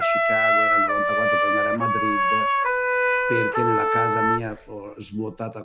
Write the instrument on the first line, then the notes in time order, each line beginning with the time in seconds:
trumpet
0.00 E5
0.88 D5
1.79 C#5
2.64 B4
3.53 A4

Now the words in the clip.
Chicago, era il 94 per andare a Madrid, perché nella casa mia svuotata